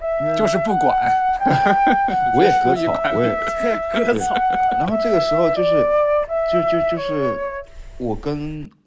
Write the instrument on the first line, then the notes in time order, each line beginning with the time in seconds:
flute
0.00 E5
0.68 F#5
1.39 G5
2.09 F#5
2.75 E5
4.17 F#5
4.90 E5
5.56 D5
6.28 E5
6.96 C#5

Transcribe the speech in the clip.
因为就是不管，我也割草， 我也割草，然后这个时候就是，就就就是我跟